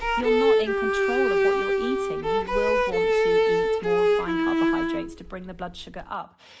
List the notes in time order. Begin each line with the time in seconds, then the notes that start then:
0.00 A#4
0.23 A4
0.66 G4
2.22 A4
2.47 B4
2.91 A4
3.83 G#4
4.26 E4